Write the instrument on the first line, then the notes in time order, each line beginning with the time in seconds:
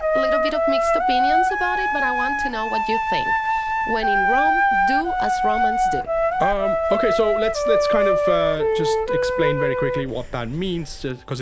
flute
0.00 D#5
0.52 E5
0.99 F#5
1.49 G#5
2.51 A5
4.01 G5
5.02 F#5
6.06 E5
6.31 F#5
6.41 G5
6.57 E5
7.54 D5
8.58 A4
9.06 B4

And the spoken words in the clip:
a little bit of mixed opinions about it, but I want to know what you think when in Rome, do as Romans do. Um, okay, so let's let's kind of uh, just explain very quickly what that means, because